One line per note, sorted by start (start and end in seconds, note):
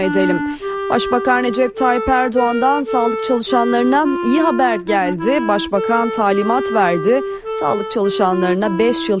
0.01 0.58 D4
0.59 1.74 G4
1.74 2.31 A4
2.32 2.84 A#4
2.84 3.41 A4
3.46 4.00 G4
4.00 4.84 F4
4.84 4.98 E4
5.00 5.14 D4
5.16 5.71 E4
5.71 6.26 A4
6.26 7.40 G4
7.41 7.98 A4
8.01 8.28 G4
8.28 8.56 F4
8.59 9.15 E4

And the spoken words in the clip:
edelim. Başbakan Recep Tayyip Erdoğan'dan sağlık çalışanlarına iyi haber geldi. Başbakan talimat verdi. Sağlık çalışanlarına 5 yıl